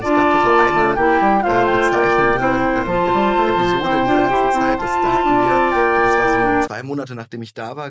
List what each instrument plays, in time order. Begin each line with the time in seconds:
0.00 bassoon D4, clarinet F4, oboe D5, flute A5
0.44 bassoon A#3
0.74 bassoon A3
0.95 bassoon A#3, clarinet E4, oboe G4, flute G5
1.20 bassoon G3
1.41 bassoon A3, clarinet F4, oboe C5, flute F5
1.65 flute G5
1.91 bassoon A#3, oboe D5
2.38 bassoon C4, clarinet E4, oboe C5
2.86 bassoon F3, clarinet F4, flute A5
3.13 bassoon G3
3.36 bassoon A3
3.55 bassoon F3
3.82 bassoon C4, clarinet E4, flute G5
4.06 bassoon D4, clarinet F4
4.29 bassoon E4, clarinet G4
4.53 bassoon C4, clarinet E4
4.77 bassoon F4, clarinet F4, flute A5
5.02 bassoon E4
5.24 bassoon D4, oboe D5
5.49 bassoon C4
5.70 bassoon A#3, flute G5
6.21 clarinet E4
6.42 clarinet D4